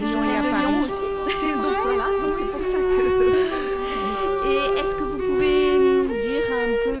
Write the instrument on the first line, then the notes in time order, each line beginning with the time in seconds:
viola
0.00 D4
0.88 G4
2.61 F#4
3.50 G4
5.19 F#4
6.09 A#4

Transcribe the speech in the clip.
Lyon et à de Paris. Lyon aussi. donc vrai voilà, donc c'est pour ça que. Et est-ce que vous pouvez nous dire un peu